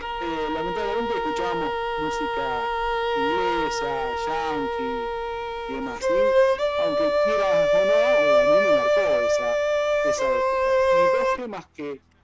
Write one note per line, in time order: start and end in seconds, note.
0.00 6.00 A#4
6.01 6.58 C5
6.58 10.17 D5
10.17 11.37 C5